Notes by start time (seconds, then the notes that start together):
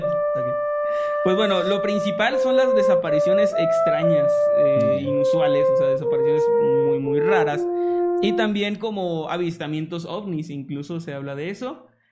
0.00 D5
2.29 C5
3.05 D5
3.52 E5
4.01 D5
5.04 C5
6.01 A#4
7.03 A4
7.51 F4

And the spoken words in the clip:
Ok. Pues bueno, lo principal son las desapariciones extrañas, eh, inusuales, o sea, desapariciones muy, muy raras. Y también como avistamientos ovnis, incluso se habla de eso.